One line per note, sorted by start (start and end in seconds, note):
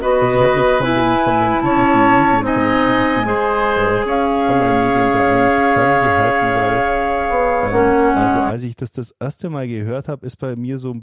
0.00 0.82 B3
0.00 0.81 F#4
0.00 1.63 B4
0.00 0.82 D#5
0.81 2.41 E4
0.81 1.63 E4
0.81 1.60 G#5
1.60 2.41 C#4
1.60 2.45 C#5
1.60 2.42 A5
2.41 3.22 C4
2.41 3.22 D#4
2.41 3.26 D#5
2.41 4.06 G#5
3.23 4.04 G#3
3.23 7.69 G#4
3.23 4.06 C5
4.04 7.28 C#4
4.04 8.51 C#5
4.04 7.70 F5
7.29 7.70 B3
7.70 8.12 A#3
7.70 8.51 C#4
7.70 8.51 F#5
8.14 8.51 G#3